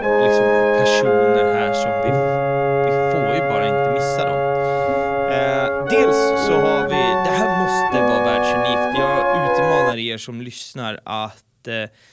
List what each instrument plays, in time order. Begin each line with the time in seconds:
0.00 tuba G#3, trombone D#4, horn C5, trumpet G#5
1.04 trombone G#4, trumpet F5
1.57 horn C#5
2.07 tuba C#3
4.87 tuba C#4
5.86 tuba A3, trombone C#4, trumpet F#5
6.41 tuba G#3
6.88 tuba F#3, trombone F#4, trumpet A5
7.91 tuba B3, horn D5, trumpet G#5
8.93 tuba C#4, trombone F4, horn C#5
9.44 horn B4